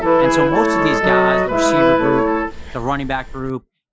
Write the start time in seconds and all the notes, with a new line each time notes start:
0.00 E3 E4 A4 B4
0.23 G#4
0.50 A3 A4 C#5
0.77 G#3
1.00 F#3 F#4 D#5
1.47 G#3 E4 B4 E5
1.74 E3
1.97 A3 C#5
2.25 A4